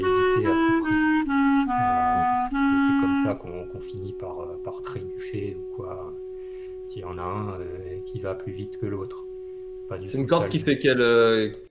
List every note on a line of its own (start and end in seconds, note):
0.00 0.42 F#4
0.42 0.81 E4
0.81 1.23 D#4
1.25 1.66 C#4
1.66 2.49 B3
2.50 3.32 C#4
3.32 11.65 F#4